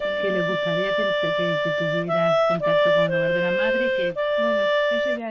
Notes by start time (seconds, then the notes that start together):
0.00 D5
2.07 E5
2.59 D5
3.08 C5
4.15 D5